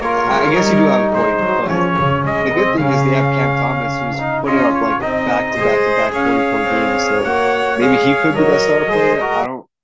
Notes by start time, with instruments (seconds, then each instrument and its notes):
0.00 double bass A#3, trombone F4, violin A#4, trumpet C#5
0.29 double bass G#3
0.55 double bass G3, trombone D#4
1.12 double bass G#3, violin G#4, trumpet C5
1.39 double bass F#3
1.66 double bass F3, trombone C#4, trumpet C#5
1.99 double bass C#3
2.24 double bass G#3, trumpet D#5
2.53 trombone C4
2.77 double bass C#3, trombone C#4, trumpet F5
4.19 trombone D#4
4.44 double bass C#4, trombone F4, trumpet D#5
4.73 trumpet C#5
5.00 double bass C4, trombone D#4, trumpet D#5
5.55 double bass G#3, trombone G#4, violin C5
6.12 double bass C#4, violin C#5, trumpet F5
6.64 double bass C4
7.23 double bass A#3, trombone F#4, trumpet F#5
7.78 double bass G#3, trombone G#4, trumpet F5
8.34 double bass F#3, trombone A#4, trumpet D#5
8.88 double bass G#3, trombone G#4, violin C5
9.20 trombone F#4, violin A#4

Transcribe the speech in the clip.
I guess you do have a point. But the good thing is they have Cam Thomas who's putting up like back to back to back 40 point games. So maybe he could be that star player. I don't